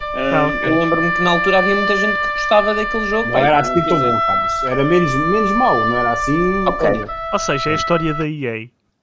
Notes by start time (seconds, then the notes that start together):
0.00 D5
3.53 E5
4.71 D5
7.07 E5